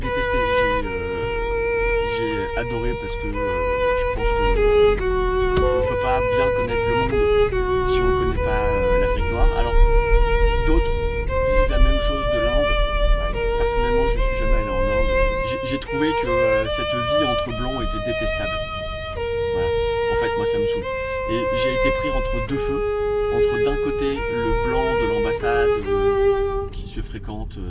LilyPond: \new Staff \with { instrumentName = "violin" } { \time 4/4 \tempo 4 = 72 b'4 ais'2. | b'4 ais'8 gis'8 fis'4 b'4 | ais'8 gis'8 fis'4 b'4 ais'4~ | ais'4. c''8 d''2 |
ais'4 c''2 ais'8 c''8 | d''4 dis''2 ais'4~ | ais'4 c''2 gis'4~ | gis'4 ais'4. gis'8 g'4 | }